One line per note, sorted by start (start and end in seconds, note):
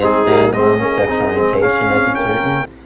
0.00 0.26 G#3
0.00 0.27 C4
0.00 0.53 D#4
0.00 0.52 G#4
0.26 0.52 G3
0.26 0.53 A#3
0.52 0.80 G#3
0.52 0.78 C4
0.52 2.14 G#4
0.52 1.59 D#5
0.78 1.07 A#3
0.78 1.04 C#4
1.07 1.34 C4
1.07 1.34 D#4
1.34 1.60 G#3
1.34 1.61 C4
1.60 1.87 C#4
1.60 2.65 C#4
1.60 2.15 F5
1.88 2.15 C4
2.14 2.65 A#3
2.14 2.65 A#4
2.14 2.65 G5